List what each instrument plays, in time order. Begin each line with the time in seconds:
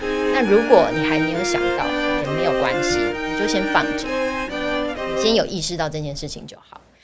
0.00 cello C4, viola D#4, violin G#4 G#5
0.43 viola A#3, cello D4, violin A#4
0.87 viola D#4, cello D#4, violin G5
1.34 cello A#3, viola F4, violin F5
1.59 violin C5
1.78 cello B3, viola D4, violin D5 G5
2.23 cello C4, viola G4, violin C5 D#5
2.69 cello D4, viola F4, violin F5
2.91 violin A#4
3.12 cello D#4, viola D#4, violin G5
3.58 cello D4
4.02 cello C4, violin C5 G#5
4.49 cello B3, viola D4, violin D5 G5
4.88 violin F5
4.95 cello C4, viola G4, violin C5 D#5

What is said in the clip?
那如果你还没有想到，也没有关系，你就先放着，嗯你先有意识到这件事情就好。